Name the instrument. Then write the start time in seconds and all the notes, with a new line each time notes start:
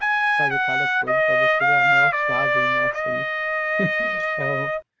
trumpet
0.00 G#5
0.50 F#5
1.06 D#5
1.60 F5
2.12 D5
2.93 D#5